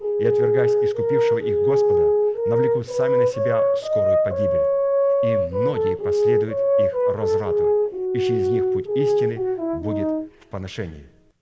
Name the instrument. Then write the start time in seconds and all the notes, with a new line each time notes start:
horn
0.00 G#4
0.94 A#4
1.40 G#4
2.34 A#4
2.87 B4
3.33 C#5
3.82 D#5
4.30 C#5
5.51 B4
5.74 A4
5.99 G#4
6.48 C#5
6.92 B4
7.18 A4
7.42 G#4
7.92 F#4
8.85 G#4
9.35 F#4
9.57 E4
9.80 D#4